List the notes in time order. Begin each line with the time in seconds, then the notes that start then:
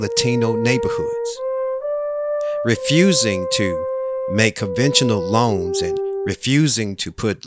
0.00 A#4
1.35 C5
1.81 D5
2.73 C5
4.56 B4
5.46 G4